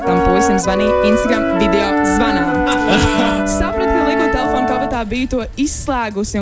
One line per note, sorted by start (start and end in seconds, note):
0.00 0.61 A#3
0.00 0.62 C#4
0.00 0.62 C#5
0.00 0.62 F#5
0.61 1.23 B3
0.61 1.24 F#4
0.61 1.53 B4
0.61 1.24 D5
1.23 1.84 C#4
1.23 1.86 E4
1.23 1.84 E5
1.53 2.46 A4
1.84 2.15 D4
1.84 3.72 D4
1.84 3.08 F#5
2.18 2.48 C#4
2.47 2.78 B3
2.47 3.71 B4
2.78 3.09 A3
3.10 3.72 G3
3.10 4.32 E5
3.72 4.32 A3
3.72 4.35 C#4
3.72 4.95 A4
4.32 4.94 D3
4.32 4.98 A3
4.32 4.94 F#5